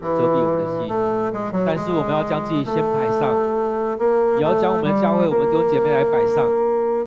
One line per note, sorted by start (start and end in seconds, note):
0.01 0.88 E3
0.88 1.32 A3
1.33 1.52 G#3
1.52 1.74 F#3
1.74 2.63 G#3
2.65 3.97 A3
3.98 4.42 A#3
4.43 4.83 A3
4.83 5.27 G3
5.29 7.05 A#3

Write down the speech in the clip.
遮蔽我们的心。但是，我们要将自己先摆上，也要将我们的教会、我们弟兄姐妹来摆上。